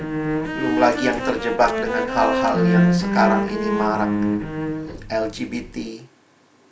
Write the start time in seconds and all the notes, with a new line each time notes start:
0.00 D#3
0.45 D#4
0.93 D4
1.19 C4
1.36 A#3
1.65 A3
1.86 B3
2.08 C4
2.54 F3
3.01 G3
3.48 G#3
3.94 G#2
4.41 D#3